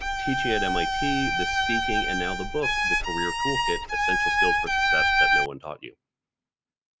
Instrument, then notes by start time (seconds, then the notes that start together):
violin
0.00 G5
2.62 G#5
3.03 A#5
3.89 G#5
4.66 G5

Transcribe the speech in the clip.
teaching at MIT, the speaking, and now the book, The Career Toolkit Essential Skills for Success That No One Taught You.